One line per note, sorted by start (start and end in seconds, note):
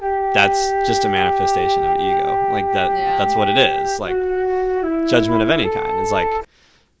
0.00 4.00 G4
4.03 4.83 F#4
4.83 5.62 E4
5.62 6.42 A4